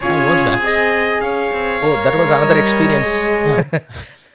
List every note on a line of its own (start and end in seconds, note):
0.00 0.58 C#4
0.00 0.63 F4
0.00 1.22 G#4
0.00 0.59 C#5
0.58 1.19 C4
0.58 1.82 G#4
0.58 1.21 D#5
1.20 1.51 C#4
1.20 3.62 C#5
1.20 2.42 F5
1.52 1.82 C4
1.82 2.13 A#3
1.82 3.01 A#4
2.14 2.42 G#3
2.42 3.02 G3
2.42 3.62 D#5
3.01 3.62 G#3
3.01 3.62 G#4